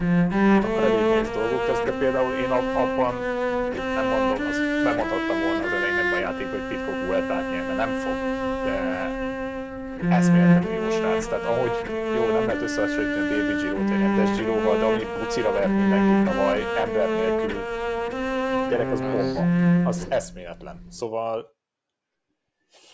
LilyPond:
\new Staff \with { instrumentName = "cello" } { \time 4/4 \tempo 4 = 96 f8 g8 a4 ais4 c'4~ | c'4 b4 c'4 d'4 | e'4 f'4 c'2~ | c'1 |
f4 a4 ais4 a4 | d'2 g4 a4 | ais4 g4 c'8 ais8 a4 | ais4 c'4 c4 f4 | }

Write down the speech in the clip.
akkor elég néz dolgok lesz, de például én abban nem mondom, azt bemondhattam volna az elején ebben a játékban, hogy Pitcock Vueltát nyer, mert nem fog, de eszméletlenül jó srác. Tehát ahogy jó, nem lehet összehasonlítani a Baby Giro-t egy rendes Giroval, de ami bucira vert mindenkit tavaly, ember nélkül, a gyerek az, az bomba. Az eszméletlen. Szóval